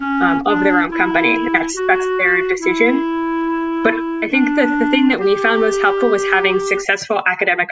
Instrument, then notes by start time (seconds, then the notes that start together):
clarinet
0.00 C#4
0.44 D4
0.88 E4
1.73 F#4
2.58 E4
4.30 D4
5.17 G4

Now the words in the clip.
um, of their own company. And that's that's their decision. But I think the the thing that we found most helpful was having successful academic